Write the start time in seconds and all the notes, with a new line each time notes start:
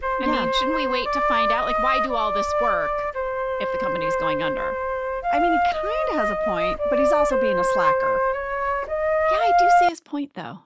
0.01 C5
1.04 D5
1.55 D#5
2.09 D5
3.14 C5
5.22 F5
5.72 D#5
6.78 D5
7.30 C5
8.33 C#5
8.87 D#5
9.38 F5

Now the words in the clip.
I Yeah. mean, shouldn't we wait to find out? Like, why do all this work if the company's going under? I mean, he kind of has a point, but he's also being a slacker. Yeah, I do see his point though.